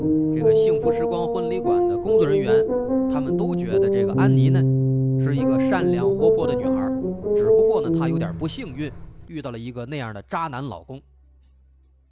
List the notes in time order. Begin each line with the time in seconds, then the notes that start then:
0.00 D#3
0.40 A3
0.82 A#3
1.64 F4
2.06 A3
2.26 G3
2.45 A3
2.68 B3
2.88 C4
3.27 F3
3.71 G3
4.12 C3
5.37 C4
5.79 F3
5.99 G3
6.18 A3
6.41 B3
6.62 C4
7.01 F#3
7.23 G#3
7.44 A3
7.84 E3